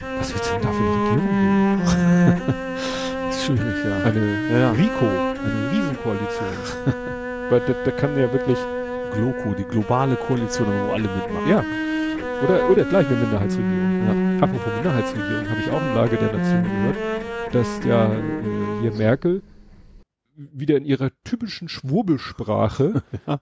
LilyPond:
\new Staff \with { instrumentName = "cello" } { \time 4/4 \tempo 4 = 101 c'8 ais8 gis4 g4 f4 | c'2 d'4 dis'4 | c'4 cis'4 ais4 b4~ | b1~ |
b8 ais4 b4 ais8 gis8 dis'8~ | dis'8 b4 cis'4 fis4.~ | fis8 ais8 c'8 d'8 dis'8 c'8 a8 f8 | g8 a8 ais8 gis8 g8 dis8 gis4 | }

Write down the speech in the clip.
Was willst du denn da für eine Regierung bilden? Schwierig, ja. Eine Ja, ja. RICO, eine Riesenkoalition. Weil da, da kann ja wirklich, GloKo, die globale Koalition, wo alle mitmachen. ja. Oder, oder gleich eine Minderheitsregierung. Ja. Apropos Minderheitsregierung, habe ich auch in Lage der Nation gehört, dass der äh, hier Merkel wieder in ihrer typischen Schwurbelsprache, Ja.